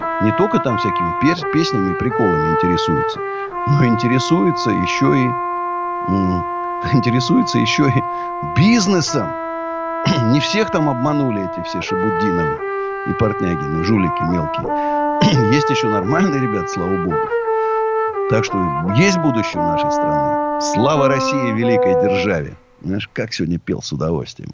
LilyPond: \new Staff \with { instrumentName = "trombone" } { \time 4/4 \tempo 4 = 86 e'4 f'4 g'4 a'4~ | a'8 g'8 f'2.~ | f'1~ | f'4 e'2.~ |
e'4 a'4 g'2 | f'8 e'8 d'4 a'4 g'4~ | g'8 a'16 ais'16 a'4 g'8 f'8 e'4 | d'2 c'4 b4 | }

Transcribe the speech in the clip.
не только там всякими песнями и приколами интересуется, но интересуется еще и интересуется еще и бизнесом. Не всех там обманули эти все Шабуддиновы и Портнягины, жулики мелкие. Есть еще нормальные ребят, слава богу. Так что есть будущее у нашей страны. Слава России, великой державе. Знаешь, как сегодня пел с удовольствием.